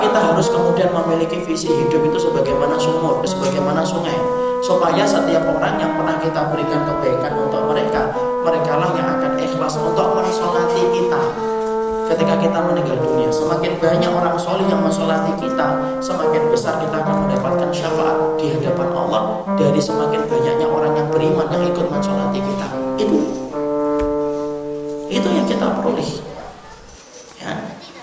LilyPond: \new Staff \with { instrumentName = "bassoon" } { \time 4/4 \tempo 4 = 74 b8 ais8 gis4 ais4 b4 | fis4 b4 cis'4 dis'4 | e'4 a4 b4 c'4 | a4 ais4 a4 g8 f8 |
dis4 f4 g4 c'4 | ais8 gis8 g8 f8 dis4 f4 | g8 a8 ais4 dis8 f8 g4 | c4 d2 g4 | }